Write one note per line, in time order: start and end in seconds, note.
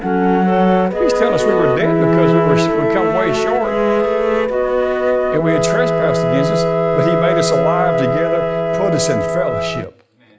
0.00 0.91 F#3
0.00 0.44 C#4
0.00 0.45 A4
0.00 0.90 F#5
0.44 0.88 A4
0.44 0.89 C#5
0.89 1.79 B3
0.89 1.34 G#4
0.89 1.34 B4
0.89 1.77 D#5
1.34 1.79 F#4
1.34 1.79 A4
1.77 2.69 E3
1.77 3.14 E4
1.77 2.65 G#4
1.77 4.46 E5
2.65 3.60 A3
2.65 3.55 A4
3.14 3.58 F#4
3.58 4.04 G#3
3.58 4.48 G#4
3.58 9.84 B4
4.04 4.49 A3
4.48 5.38 B3
4.48 5.38 F#4
4.48 5.36 D#5
5.36 9.84 E3
5.36 9.84 G#4
5.36 9.84 E5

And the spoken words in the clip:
He's telling us we were dead because we were we come way short. And we had trespassed against us, but he made us alive together, put us in fellowship.